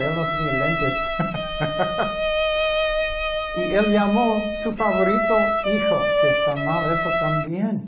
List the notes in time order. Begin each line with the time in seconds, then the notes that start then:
0.00 E5
1.34 D#5
4.78 E5
5.63 D5
6.56 E5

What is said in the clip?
Él no tenía lentes. y él llamó su favorito hijo, que está mal, eso también.